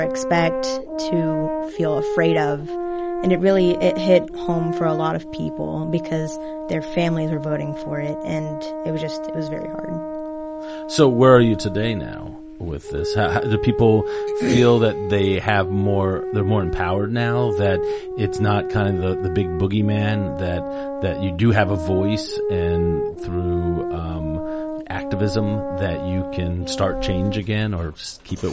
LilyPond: \new Staff \with { instrumentName = "horn" } { \time 4/4 \tempo 4 = 70 c'4 dis'4 gis'4 f'4 | dis'4 f'4 dis'2~ | dis'1~ | dis'2. gis'4~ |
gis'2 fis'2 | gis'4 fis'2 cis'4~ | cis'4 dis'4 gis'4 f'4 | dis'4 cis'2 c'4 | }